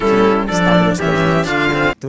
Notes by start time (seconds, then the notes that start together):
0.00 G3 C#4 E4 A4
0.47 F3 D4 A4 D5
0.99 E3 C#4 G4 E5
1.44 D3 D4 F4 F5
1.73 C4